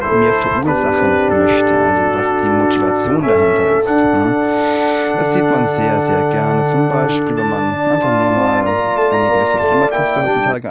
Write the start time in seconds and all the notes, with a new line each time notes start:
0.00 A3 E4 A4 C5
0.64 B3 D4 G4 B4
0.98 C4
1.30 D4 A4
1.94 F#4
3.21 A3 C#4 A4 E5
3.85 D4 F#5
5.13 D3
7.05 D4
7.36 A5
7.68 D5
8.01 F4
8.34 C4
8.65 A#3 A#5
8.95 A3 A5
9.11 A#5
9.28 A#3
9.58 A3 A5
9.91 A#3 E4 G5
10.25 G3 D4